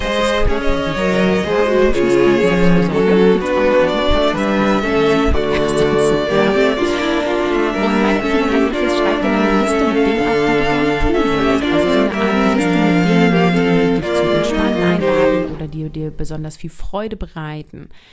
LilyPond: <<
  \new Staff \with { instrumentName = "violin" } { \time 4/4 \tempo 4 = 124 dis''4 gis'16 dis''2~ dis''8. | cis''2 a'4 b'4 | d''4 e''2 d''4~ | d''2.~ d''8 e''8~ |
e''2 d''4 e''4~ | e''8 f''2~ f''8 e''4 | d''4 e''4 f''2~ | f''4 d''4 dis''4 c''4 | }
  \new Staff \with { instrumentName = "violin" } { \time 4/4 c''4 cis''2 c''4 | gis'2 fis'2~ | fis'4 b'4 a'4 fis'4~ | fis'4 g'4 f'8 e'8 f'4 |
ais'4 a'8 g'8 f'4 ais'4 | a'2.~ a'8 g'8 | f'4 ais'2 a'8 g'8 | a'4 f'4 dis'8 f'8 g'4 | }
  \new Staff \with { instrumentName = "viola" } { \time 4/4 gis'2 ais'4 gis'8 fis'8 | f'4 cis'2 d'4~ | d'2 cis'4 a4~ | a4 ais8 c'8 d'2~ |
d'4 cis'4 d'2 | cis'4 d'2 cis'4 | d'8 c'8 ais8 c'8 d'4 c'8 ais8 | c'4 ais2 dis'4 | }
  \new Staff \with { instrumentName = "cello" } { \time 4/4 gis4 cis'4 fis4 gis4 | cis4 f4 fis4 b4~ | b8 a8 g4 a4 d4~ | d4 g8 a8 ais4. a8 |
g4 a4 ais8 a8 g4 | a4 d2 a4 | ais8 a8 g4 f2~ | f4 ais8 gis8 g8 f8 dis4 | }
>>